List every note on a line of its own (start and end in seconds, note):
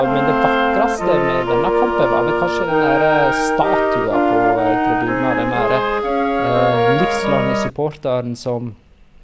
0.00 1.00 A3
0.00 0.96 C4
0.00 0.98 C5
0.00 0.96 F5
0.96 1.45 F3
0.96 2.66 F4
0.96 1.46 A4
0.96 1.44 D#5
1.45 1.93 A#3
1.45 5.05 A#4
1.45 2.65 D5
1.93 2.65 A#2
2.66 3.60 D#3
2.66 3.60 D#4
2.66 3.59 G5
3.59 4.08 D#4
3.59 4.08 G4
3.59 4.07 D#5
4.09 4.55 D4
4.09 4.57 F4
4.09 4.55 F5
4.55 5.03 D#4
4.55 5.03 F#5
4.62 5.52 D#4
5.05 5.54 C4
5.05 5.52 G#4
5.05 6.01 G#5
5.52 6.03 G#3
5.52 6.72 G#4
5.52 6.00 C5
6.02 6.51 C#4
6.02 7.70 C#5
6.02 7.21 F5
6.53 6.71 C4
6.71 6.95 A#3
6.71 7.69 A#4
6.97 7.21 G#3
7.21 7.69 G3
7.21 7.69 D#5